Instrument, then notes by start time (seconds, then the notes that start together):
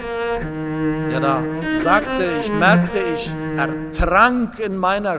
cello
0.00 A#3
0.42 D#3
1.62 D#4
1.83 D4
2.05 C4
2.24 A#3
2.44 G#3
2.65 F3
2.86 A#3
3.25 D#3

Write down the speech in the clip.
der da sagte, ich merkte, ich ertrank in meiner